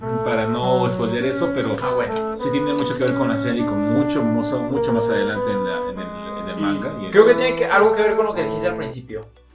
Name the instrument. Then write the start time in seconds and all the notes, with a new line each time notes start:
bassoon
0.00 A3
0.61 F#3
1.18 C#4
1.79 B3
2.07 A3
2.38 B3
2.98 C#4
3.56 D4
4.73 A#3
5.32 B3
5.95 G#3
7.13 E3
7.70 A3
8.32 A2